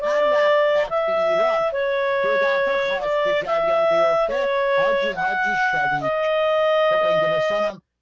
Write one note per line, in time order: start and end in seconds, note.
0.00 0.86 D5
0.89 1.72 E5
1.72 3.00 C#5
3.00 3.43 D5
3.46 4.29 E5
4.29 5.14 C#5
5.15 6.00 F#5
6.01 7.70 D#5